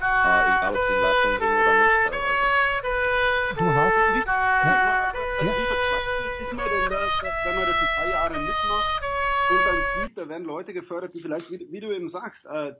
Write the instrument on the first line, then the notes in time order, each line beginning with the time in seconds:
oboe
0.00 F#4
0.73 B4
1.40 A4
2.11 C#5
2.83 B4
3.56 A4
4.25 F#4
5.13 B4
6.57 C#5
6.90 D#5
7.23 E5
8.33 D#5
9.01 C#5